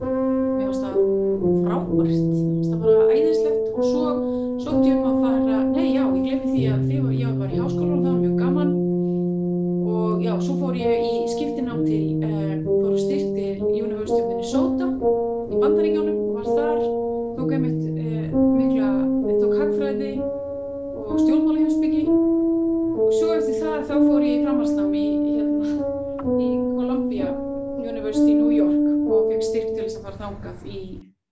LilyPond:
\new Staff \with { instrumentName = "tuba" } { \time 4/4 \tempo 4 = 64 c'4 g8 f8 e4 a4 | b4 c'2 c4 | f2.~ f8 ais8~ | ais8 dis4 g4 gis8 ais8 c'8 |
ais8 gis4 ais4 dis4 c'8~ | c'8 gis4 cis'4 dis'4 e'8~ | e'8 a4 d'2 cis'8 | b4 cis'4 d'4 a4 | }